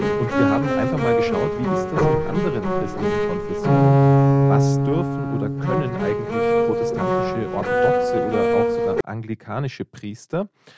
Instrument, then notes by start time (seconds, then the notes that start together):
double bass
0.00 G#3
0.29 C#4
0.63 C4
0.98 A#3
1.31 G#3
1.64 F#3
2.01 D#3
2.33 G#3
2.63 F#3
3.01 G#3
3.65 C#3
5.64 F#3
5.98 G#3
6.30 A#3
6.97 F#3
7.65 B3
8.31 A#3